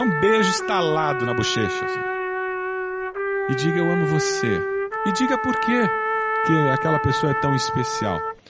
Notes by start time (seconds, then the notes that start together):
0.00 A4
0.59 F#4
3.14 G4
4.91 A4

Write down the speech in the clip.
um beijo estalado na bochecha, assim. E diga eu amo você. E diga por quê que aquela pessoa é tão especial.